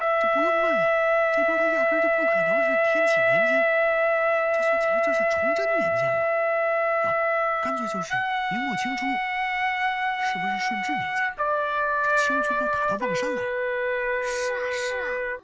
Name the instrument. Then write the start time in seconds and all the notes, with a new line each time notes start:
trumpet
0.00 E5
8.09 F#5
11.37 D5
13.00 B4